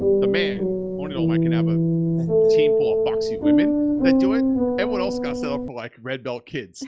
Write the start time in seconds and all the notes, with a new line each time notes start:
0.00 G3
0.58 F#3
1.15 E3
2.27 A3
3.42 D4
4.00 C4
4.55 B3